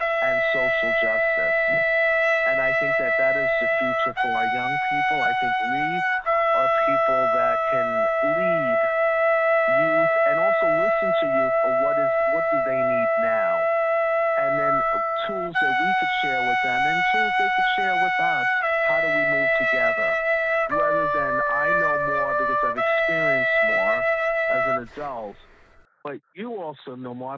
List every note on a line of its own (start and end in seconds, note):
0.00 4.14 E5
4.16 6.23 F#5
6.24 15.54 E5
15.54 18.62 F#5
18.62 20.69 E5
20.70 22.76 D5
22.76 24.83 E5